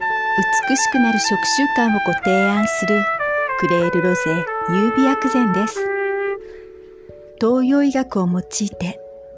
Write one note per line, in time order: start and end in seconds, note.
0.00 0.62 A5
0.62 0.77 G5
0.77 0.94 A5
0.94 1.24 G5
1.24 1.87 A5
1.87 2.20 G5
2.22 2.54 F5
2.55 3.18 E5
3.18 3.48 D5
3.48 3.80 C5
3.82 4.46 B4
4.46 5.75 A4
5.75 6.40 G4